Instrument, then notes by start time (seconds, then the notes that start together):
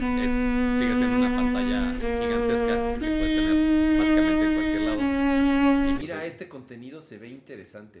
viola
0.00 B3
2.01 A#3
3.01 D#4
4.98 C#4